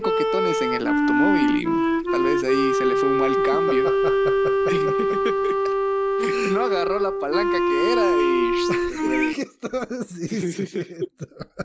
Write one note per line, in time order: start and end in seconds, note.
0.00 0.81 A4
0.82 1.61 D4
1.61 2.02 E4
2.03 2.44 F4
2.45 7.29 G4
7.29 8.92 F4
8.93 9.33 D#4